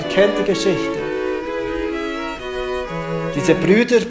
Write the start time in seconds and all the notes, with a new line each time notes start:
0.00 B3 D4 F#4 D5
0.28 G#4
0.49 C#4 E4 A4 C#5
0.97 D#4 F#4 B4
1.41 E4 G#4
1.47 E4
1.66 D#4
1.88 C#4 E5
2.15 A#4
2.38 B3 F#4 B4 D#5
2.85 E3 G#4 C#5
3.33 F#3 F#4 A#4
3.57 E4 G#4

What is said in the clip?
ihr kennt die Geschichte. Diese Brüder,